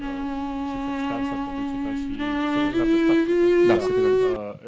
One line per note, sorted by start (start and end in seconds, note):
0.00 2.18 C#4
2.18 2.73 D4
2.73 3.26 E4
3.26 3.79 F4
3.79 4.33 F#4